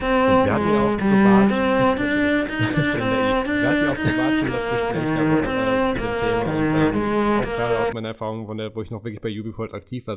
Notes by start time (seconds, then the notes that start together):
0.00 C4
0.48 G#3
1.00 G3
1.49 C4
1.97 D4
2.48 D#4
2.73 D4
2.98 C4
3.45 D4
3.95 D#4
4.47 A#3
4.95 D#3
5.45 C4
5.98 A#3
6.46 D#3
6.93 G#3
7.43 A#3